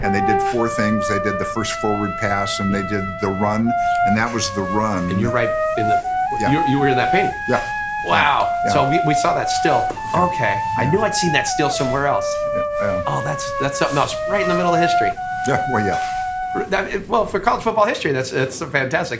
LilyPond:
\new Staff \with { instrumentName = "flute" } { \time 4/4 \tempo 4 = 115 g'4 d''2 e''4~ | e''2. f''4 | cis''2 dis''4 f''8 fis''8 | gis''4 fis''4 gis''2 |
f''2 fis''4 a''4~ | a''4 gis''4 fis''8 e''8 d''4~ | d''4 cis''2 dis''4 | f''4 fis''2. | }